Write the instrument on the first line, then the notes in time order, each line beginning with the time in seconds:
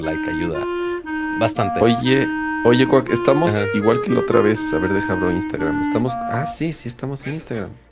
clarinet
0.00 D#4
0.51 F4
1.03 D#4
1.54 A#3
2.03 D#4
3.05 F4
3.55 A#4
3.80 G#4
4.07 G4
4.29 F4
4.54 D#4
5.55 D4
6.04 A#3